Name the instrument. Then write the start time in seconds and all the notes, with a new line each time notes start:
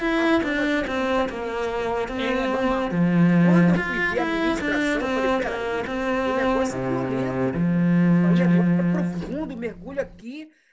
cello
0.00 E4
0.43 D4
0.87 C4
1.29 A#3
2.08 C4
2.91 F3
3.76 F4
4.16 E4
4.60 D4
5.00 C4
5.42 A#3
5.86 C4
6.70 C3
7.54 F3